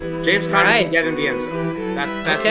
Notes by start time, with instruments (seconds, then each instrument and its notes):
0.00 cello E3, viola G3, violin B3 E4
1.00 cello D#3, viola B3, violin F#4 B4
1.49 cello E3, viola E4, violin G4
1.76 cello F#3, violin A4
2.00 cello G3, violin B4 E5
2.25 cello A3, viola G4, violin C5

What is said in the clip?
James Conner right. can get in the end zone. That's that's okay.